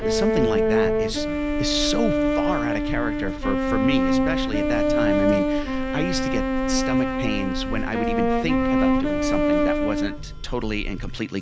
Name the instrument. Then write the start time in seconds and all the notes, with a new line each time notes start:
viola
0.00 A3
1.14 D4
3.40 C4
4.52 D4
5.64 C4
7.92 A#3
8.46 C4
9.03 D4